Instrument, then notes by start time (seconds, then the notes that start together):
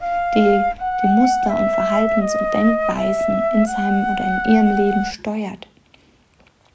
flute
0.00 F5
0.78 F#5
1.48 E5
2.21 D#5
2.94 E5
3.66 F#5